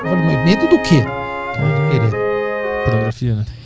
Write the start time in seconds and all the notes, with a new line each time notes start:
0.00 C4 D#4 G#4 D#5
1.04 C#4 F4 F5
1.58 G4 A#4
2.10 G#3 G#4 C5 D#5
2.62 F#4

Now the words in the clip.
Eu falei, mas medo do quê? Querer. Pornografia, né?